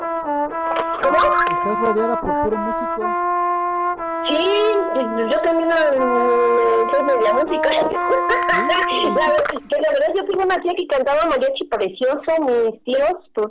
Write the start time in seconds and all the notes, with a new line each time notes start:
0.00 E4
0.25 D4
0.50 E4
1.02 F4
1.97 E4
2.25 D4
2.50 E4
3.00 F4
3.97 E4
5.97 F4
7.48 D#4
7.94 F4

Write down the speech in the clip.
¿Cómo? ¿Estás rodeada por puro músico? Sí, yo también eh, soy de la música. la, que la verdad yo tengo una tía que cantaba mariachi precioso, mis tíos, por